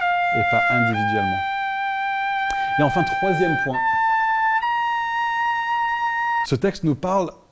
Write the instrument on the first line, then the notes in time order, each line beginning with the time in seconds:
trumpet
0.00 F5
0.93 G5
3.72 A5
4.61 A#5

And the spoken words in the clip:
et pas individuellement. Et enfin, troisième point, ce texte nous parle